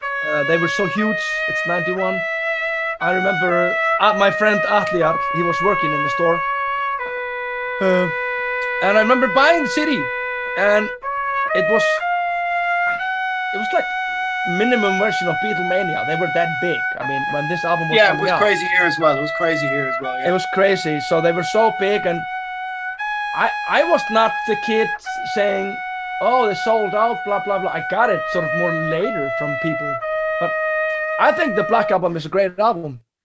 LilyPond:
\new Staff \with { instrumentName = "trumpet" } { \time 4/4 \tempo 4 = 60 cis''4 dis''4 e''4 fis''8 e''8 | dis''4 cis''2 b'4~ | b'2. cis''8 dis''8 | f''4 fis''2.~ |
fis''4 gis''2 e''4 | fis''2. gis''4~ | gis''4 fis''2. | dis''4 e''4 dis''2 | }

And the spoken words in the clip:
Uh, they were so huge. It's 91. I remember uh, my friend Atliar, he was working in the store. Uh, and I remember buying the CD, and it was it was like minimum version of Beatlemania. They were that big. I mean, when this album was yeah, it was out, crazy here as well. It was crazy here as well. Yeah. it was crazy. So they were so big, and I I was not the kid saying, "Oh, they sold out," blah blah blah. I got it sort of more later from people, but I think the Black Album is a great album.